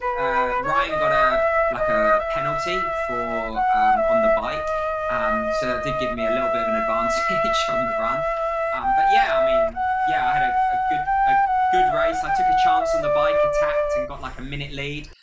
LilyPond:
\new Staff \with { instrumentName = "flute" } { \time 4/4 \tempo 4 = 136 b'4. cis''8 dis''4 e''4 | dis''4 e''2. | fis''4 e''4 dis''2~ | dis''2 e''2~ |
e''1 | g''4 e''4 fis''2~ | fis''4 g''4 fis''4 e''8 fis''16 g''16 | fis''4 e''8 d''2~ d''8 | }